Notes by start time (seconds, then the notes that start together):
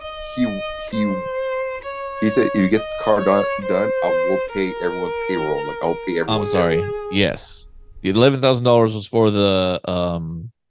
0.00 D#5
0.91 C5
1.82 C#5
2.74 D#5
3.18 C#5
3.61 C5
4.47 A#4
6.29 G#4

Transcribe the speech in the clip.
he he he said if you get the car done done, I will pay everyone's payroll. Like I'll pay everyone. I'm sorry. Yes. The eleven thousand dollars was for the um